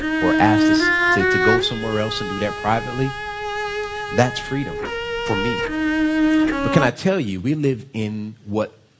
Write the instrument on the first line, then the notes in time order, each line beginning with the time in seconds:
cello
0.00 D#4
0.79 F4
1.19 F#4
1.59 G#4
4.85 A#4
5.66 D#4
6.50 C#4